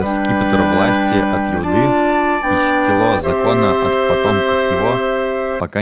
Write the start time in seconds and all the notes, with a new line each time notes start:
0.00 G3 D4 B4 G5
1.61 D4 F4 D5 A5
2.41 B3 D4 G5
3.21 C4 G4 C5 E5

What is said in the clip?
скипетр власти от Иуды и стело закона от потомков его, пока